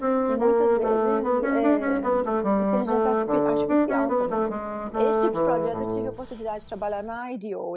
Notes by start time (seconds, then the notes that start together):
0.00 C4
0.38 A#3
0.82 A3
1.22 B3
1.41 C#4
1.62 D4
1.79 C#4
2.03 B3
2.25 A3
2.43 G3
2.85 A3
3.26 D3
3.67 D4
3.87 C#4
4.08 B3
4.30 A3
4.49 G#3
4.92 A3
5.32 E3
5.71 A2